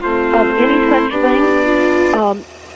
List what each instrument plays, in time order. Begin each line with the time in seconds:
0.00 bassoon A3, viola C4, violin F4, trumpet C5
0.57 violin E4
1.09 bassoon B3, violin D4, viola G4, trumpet D5
1.64 viola F4